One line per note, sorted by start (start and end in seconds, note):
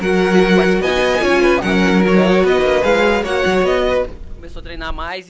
0.00 0.80 F#3
0.00 1.19 F#4
0.00 0.81 A#4
0.00 0.82 F#5
0.80 1.21 B3
0.80 1.22 D#5
0.80 1.61 G#5
1.19 1.62 C#4
1.19 1.60 F4
1.19 1.41 C#5
1.41 1.61 B4
1.61 2.43 F#3
1.61 2.03 C#4
1.61 2.43 A#4
1.61 2.02 F#5
2.05 2.82 F#4
2.05 2.46 C#5
2.43 2.61 B3
2.43 3.23 B4
2.43 2.83 D#5
2.61 2.82 A#3
2.82 3.23 G#3
2.82 3.22 G#4
2.82 3.24 F5
3.23 3.43 A#3
3.23 4.06 F#4
3.23 3.84 C#5
3.23 3.65 F#5
3.45 3.62 F#3
3.62 4.03 B3
3.62 4.06 D#5
3.88 4.08 B4